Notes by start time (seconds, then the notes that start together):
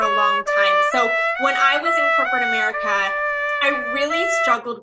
0.00 C#5
0.46 D5
0.91 E5
1.35 F#5
1.83 E5
2.25 F#5
2.73 D5
4.09 E5